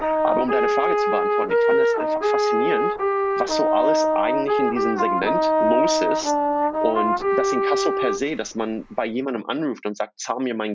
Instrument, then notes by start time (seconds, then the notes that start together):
trombone
0.00 D#4
0.47 G#4
1.49 A#4
1.97 D#4
2.20 G#4
2.98 G4
3.48 D#4
4.47 G#4
4.75 G4
4.97 F4
5.24 D#4
6.23 D4
6.73 D#4
6.95 F4
7.20 G4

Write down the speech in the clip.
Aber um deine Frage zu beantworten, ich fand es einfach faszinierend, was so alles eigentlich in diesem Segment los ist. Und das Inkasso per se, dass man bei jemandem anruft und sagt, zahl mir mein